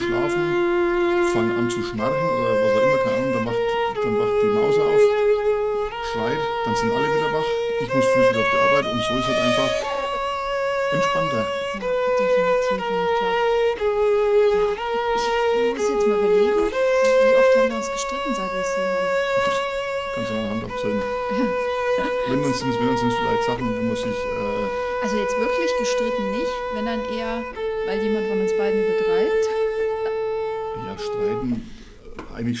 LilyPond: \new Staff \with { instrumentName = "violin" } { \time 4/4 \tempo 4 = 61 f'2 c''4. ais'8 | gis'2 ais'2 | c''8 cis''8 dis''4 cis''2 | b'4 ais'4 gis'4 ais'4 |
gis'4 c''4 cis''2~ | cis''4 b'2 ais'4 | b'1 | a'2.~ a'8 gis'8 | }